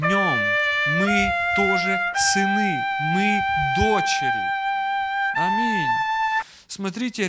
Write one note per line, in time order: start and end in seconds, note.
0.02 1.06 D5
1.06 2.13 F5
2.14 5.35 G5
5.35 6.42 A5